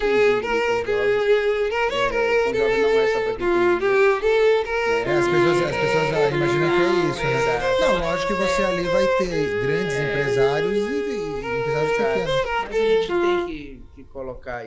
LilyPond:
\new Staff \with { instrumentName = "violin" } { \time 4/4 \tempo 4 = 142 gis'4 ais'4 gis'2 | ais'8 cis''8 ais'4 a'2 | f'4 g'4 a'4 ais'4 | f'4. ais'4 a'8 f'4~ |
f'4 ais'4 c''4 cis''4~ | cis''4 c''4 gis'2~ | gis'2. ais'4~ | ais'4 c''8 ais'8 a'4 f'4 | }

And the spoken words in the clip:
bem-vinda no Conjove. É, Conjove não é só para quem tem dinheiro. Né? É, as, pessoas, as pessoas ah, imaginam legal, que é isso, né? Exato. Não, lógico que você é. ali vai ter grandes é. empresários e, e empresários Exato. pequenos. Mas a gente tem que, que colocar